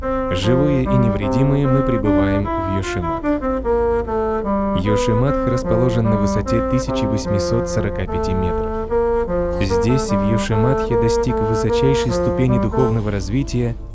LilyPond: \new Staff \with { instrumentName = "bassoon" } { \time 4/4 \tempo 4 = 149 c'4 f4 g4 c4 | c'4 d'4 e'4 f'8 e'8 | d'8 c'8 ais4 a4 g4 | b4 c'4 f4 g4 |
c'4 c4 f2 | a2 ais4 f4 | ais8 a8 g4 a4 ais4 | a4 ais4 f4 g8 a8 | }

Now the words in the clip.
Живые и невредимые мы прибываем в Йошиматх. Йошиматх расположен на высоте 1845 метров. Здесь, в Йошиматхе, достиг высочайшей ступени духовного развития